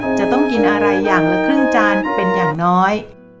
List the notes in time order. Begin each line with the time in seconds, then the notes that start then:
0.00 C4 D#4 G#4 G#5
0.51 A#3 D4 A#4
1.03 D#4 G5
1.54 C5 G#5
2.03 C#4 F4 A#4 A#5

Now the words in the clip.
จะต้องกินอะไรอย่างละครึ่งจานเป็นอย่างน้อย